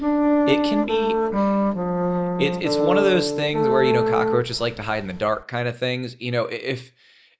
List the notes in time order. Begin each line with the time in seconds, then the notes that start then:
0.00 D4
0.87 A3
1.32 G3
1.74 F3
2.61 D3
3.52 A3